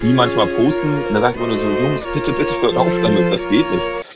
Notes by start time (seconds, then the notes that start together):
0.00 C#4 F4 G#4 C#5
0.66 A#3 A#4
1.34 A3 F#4 C5 D#5
2.01 A#3 F4 A#4 C#5
2.69 F3 A4 C5
3.37 A#3 A#4 C#5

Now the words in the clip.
die manchmal posten. Und da sage ich immer nur so, Jungs, bitte, bitte hört auf damit, das geht nicht.